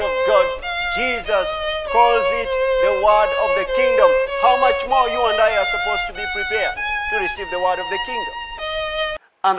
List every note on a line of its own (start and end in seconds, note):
0.00 0.58 C5
0.62 1.23 F5
1.25 1.86 D#5
1.86 2.43 C#5
2.43 3.04 C5
3.08 3.67 C#5
3.67 4.26 C5
4.26 4.88 C#5
4.90 5.48 D#5
5.48 6.09 F5
6.14 6.76 F#5
6.76 7.36 G#5
7.36 8.58 A#5
8.58 9.17 D#5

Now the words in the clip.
of God. Jesus calls it the word of the kingdom. How much more you and I are supposed to be prepared to receive the word of the kingdom? And